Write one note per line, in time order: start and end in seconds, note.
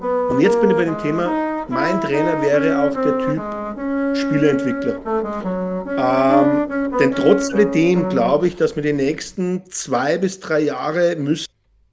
0.00 0.42 B3
0.43 0.84 A#3
0.85 1.24 G#3
1.24 1.66 D#4
1.70 2.11 E4
2.11 2.51 D#4
2.51 2.92 C#4
2.94 3.35 C4
3.36 3.75 G#3
3.75 5.00 C#4
5.04 5.22 A3
5.22 5.43 G#3
5.43 5.84 F#3
5.84 6.26 C#4
6.27 6.68 D4
6.68 6.89 C#4
6.91 7.09 B3
7.09 7.51 C#4
7.51 7.92 C#3
7.93 8.35 F#3